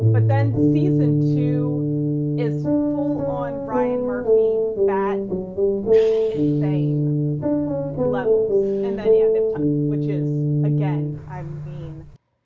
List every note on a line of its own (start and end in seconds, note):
0.00 0.53 A2
0.54 2.64 D3
2.64 3.17 D4
3.17 3.70 C#4
3.72 4.24 B3
4.24 4.75 A3
4.75 5.29 G3
5.29 5.56 F#3
5.56 5.82 G3
5.86 6.35 A3
6.35 7.41 D3
7.42 7.67 D4
7.67 7.93 C#4
7.97 8.23 B3
8.23 8.48 A3
8.48 9.01 G3
9.03 9.55 A3
9.55 11.15 D3